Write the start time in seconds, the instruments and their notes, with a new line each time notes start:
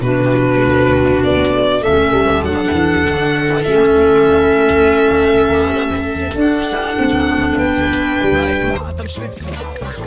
0.00 tuba B2, clarinet D4, viola F#4, violin B4
1.23 tuba B3, violin D5
1.81 tuba A3, clarinet C#4, viola A4, violin E5
2.11 tuba G3
2.42 tuba F#3, clarinet D4, violin F#5
2.74 tuba E3
3.03 tuba D3
3.63 tuba A3, clarinet C#4, violin E5
6.35 tuba D4, clarinet D4, violin F#5
6.98 tuba C4
7.57 tuba B3, viola B4, violin G5
8.21 tuba G3